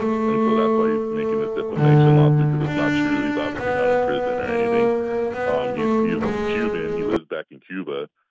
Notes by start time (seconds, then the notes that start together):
0.00 A3
1.77 D3
2.66 D4
3.58 B3
4.46 A#3
5.34 B3
5.77 A3
6.24 G#3